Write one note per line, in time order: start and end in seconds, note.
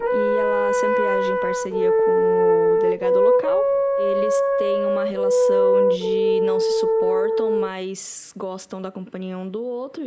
0.00 1.70 B4
1.70 2.99 A4
3.00 3.42 B4
3.42 5.13 C#5
5.14 5.99 B4
6.00 7.71 A4